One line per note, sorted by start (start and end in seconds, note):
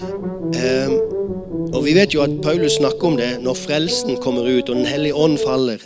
0.00 0.20 G3
0.21 0.40 F#3
0.40 0.61 E3
0.61 0.82 G3
0.86 1.08 A3
1.10 1.27 G3
1.27 1.49 F#3
1.49 1.71 E3
1.72 1.90 D3
1.90 2.12 C#3
2.17 2.36 D3
2.36 2.56 F#3
2.56 2.98 A3
3.00 3.42 B3
3.42 3.85 F#3
3.86 4.28 B3
4.28 4.70 C#4
4.73 4.90 D4
4.90 5.12 C#4
5.16 5.36 B3
5.36 5.57 A3